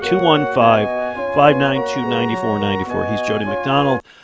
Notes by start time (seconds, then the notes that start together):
0.00 A#3 F#4 C#5 F#5
0.58 B3 D#5 G#5
1.15 C#4 F4 C#5
1.47 B3
1.73 A#3 F#4 A#5
2.01 G#3 B4
2.29 F#3 C#5
2.57 A#4
2.85 B3 D#5 G#5
3.44 C#4 F4 C#5
3.73 B4